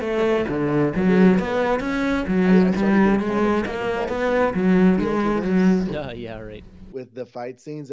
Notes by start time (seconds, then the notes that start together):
0.00 A3
0.48 D3
0.95 F#3
1.39 B3
1.80 C#4
2.27 F#3
2.76 G3
3.19 G#3
3.65 A#3
4.08 B3
4.54 F#3
4.98 G#3
5.42 F#3